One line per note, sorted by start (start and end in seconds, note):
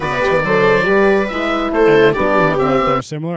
0.00 0.43 B3
0.00 0.20 F#4
0.00 0.43 B4
0.00 1.28 D5
0.20 0.42 G4
0.43 0.87 F#3
0.43 0.84 A4
0.43 0.86 C5
0.84 1.31 G3
0.84 1.27 G4
0.84 1.72 B4
1.28 1.71 G#3
1.28 2.14 E4
1.28 1.71 E5
1.71 2.14 A3
1.71 2.12 A4
1.71 2.13 C5
2.12 2.58 B3
2.12 2.56 D4
2.12 2.98 G4
2.12 2.56 D5
2.56 2.78 C4
2.56 3.01 C4
2.56 3.01 E5
2.79 3.01 B3